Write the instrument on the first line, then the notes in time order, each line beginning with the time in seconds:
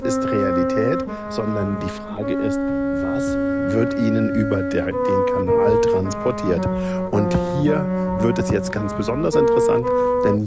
bassoon
0.00 C4
1.06 G#3
2.19 C#4
4.90 B3
5.45 A#3
6.03 G#3
6.55 F#3
7.11 F3
7.65 F#3
8.73 G#3
9.31 A#3
9.81 B3